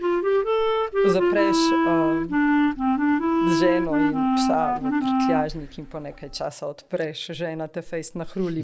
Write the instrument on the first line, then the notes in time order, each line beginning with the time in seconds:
clarinet
0.00 F4
0.22 G4
0.43 A4
0.92 G4
1.17 F4
1.34 E4
2.28 D4
2.76 C4
2.97 D4
3.19 E4
3.88 D4
4.11 C4
4.55 B3
4.80 C4
4.90 D4
5.00 C4